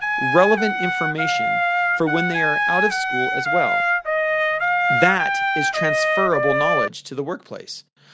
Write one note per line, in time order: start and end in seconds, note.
0.00 0.57 G#5
0.57 1.14 F#5
1.17 2.03 F5
2.06 2.33 F#5
2.33 2.90 G#5
2.90 3.45 F#5
3.45 4.02 F5
4.04 4.59 D#5
4.59 5.17 F5
5.18 5.73 G5
5.73 6.30 D#5
6.31 6.88 D5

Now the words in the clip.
relevant information for when they are out of school as well. That is transferable knowledge to the workplace.